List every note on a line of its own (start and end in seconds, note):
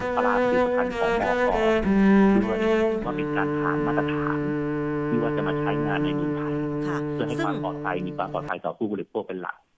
0.00 0.91 B3
0.91 1.21 A#3
1.23 1.52 B3
1.52 1.82 A3
1.85 2.41 G3
2.41 3.02 A3
3.04 8.48 D3